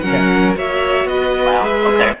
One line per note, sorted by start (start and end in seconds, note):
0.00 0.55 F#3
0.00 0.55 C#4
0.00 0.56 A#4
0.00 0.53 F#5
0.55 1.04 A#3
0.55 1.61 F#4
0.55 1.09 C#5
0.55 1.07 E5
1.04 1.57 B3
1.04 2.14 B4
1.04 1.60 D#5
1.61 2.14 G#3
1.61 2.14 G#4
1.61 2.14 E5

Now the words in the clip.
ten. Wow. Okay.